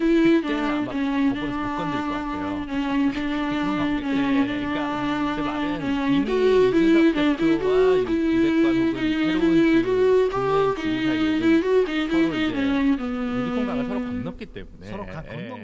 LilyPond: \new Staff \with { instrumentName = "viola" } { \time 4/4 \tempo 4 = 134 e'4 d'4 cis'4 d'4~ | d'2 cis'4 d'4~ | d'4 cis'4 d'2~ | d'4 cis'4 fis'4 e'4 |
d'8 e'8 fis'4 e'2 | dis'4 e'4 fis'4 g'4 | dis'4. e'8 fis'8 dis'8 e'8 dis'8 | cis'4 b2. | }